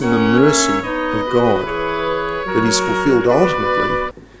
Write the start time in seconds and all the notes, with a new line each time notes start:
0.00 A#3 C#4 C#5 F#5
0.42 E5
0.82 B3 D#4 D#5
1.25 F#4 B4
1.60 E3 G#4 C#5
2.45 F#3 F#4 A#4
3.29 B3 B4 D5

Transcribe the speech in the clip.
and the mercy of God that is fulfilled ultimately